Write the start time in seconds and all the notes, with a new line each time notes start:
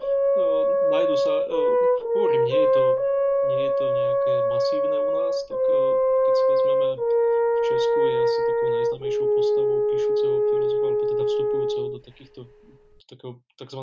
0.00 C#5
1.49 B4
2.01 A#4
2.50 C5
2.97 C#5
5.50 C5
6.97 A#4
9.00 G#4